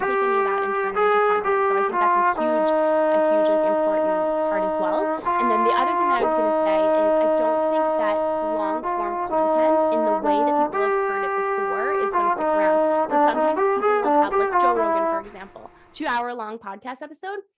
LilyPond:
\new Staff \with { instrumentName = "trombone" } { \time 4/4 \tempo 4 = 126 g'2 gis'4 g'4 | f'4 dis'2.~ | dis'2. f'4~ | f'4 dis'2.~ |
dis'2~ dis'8 f'4 dis'8~ | dis'4. d'4 g'4.~ | g'4. f'8 dis'4. d'8 | dis'8 g'8 gis'8 d'8 g'8 f'8 e'4 | }